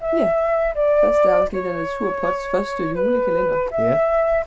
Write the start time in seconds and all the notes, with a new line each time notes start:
0.00 E5
0.75 D5
1.53 C#5
2.95 B4
3.70 E5